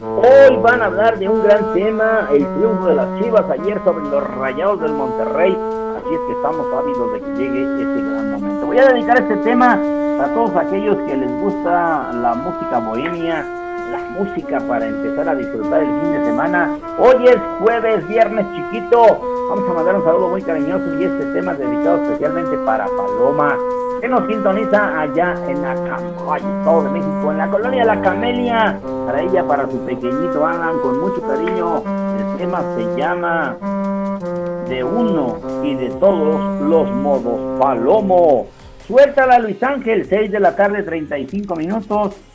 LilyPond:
\new Staff \with { instrumentName = "bassoon" } { \time 4/4 \tempo 4 = 50 a,4 a8 gis8 fis4 gis4 | a4 b4 cis'4 d'4~ | d'2 e'4 f'4 | cis'4 d'4 e'4 f'4 |
b4 cis'4 d'8 c'8 b4 | c'4 f4 g4 g,4 | c4 c'8 b8 a8 g8 f4 | g8 f8 e8 c8 g4 c4 | }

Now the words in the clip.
Hoy van a hablar de un gran tema, el triunfo de las Chivas ayer sobre los Rayados del Monterrey. Así es que estamos ávidos de que llegue este gran momento. Voy a dedicar este tema a todos aquellos que les gusta la música bohemia, la música para empezar a disfrutar el fin de semana. Hoy es jueves, viernes chiquito. Vamos a mandar un saludo muy cariñoso y este tema dedicado especialmente para Paloma, que nos sintoniza allá en Acambay, Estado de México, en la colonia La Camelia. Para ella, para su pequeñito Alan, con mucho cariño. El tema se llama De uno y de todos los modos. Palomo. Suéltala Luis Ángel, 6 de la tarde, 35 minutos.